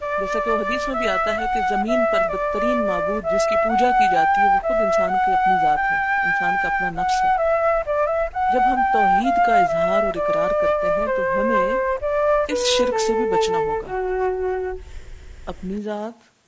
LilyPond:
\new Staff \with { instrumentName = "flute" } { \time 4/4 \tempo 4 = 130 d''2 e''4 fis''4 | e''4 d''2 e''4 | fis''4 g''4 e''4 fis''4~ | fis''8 g''2~ g''8 fis''4 |
e''4 d''8 e''8 fis''4 g''4 | f''4 e''4 d''2 | c''2 d''4 b'4 | a'2 fis'2 | }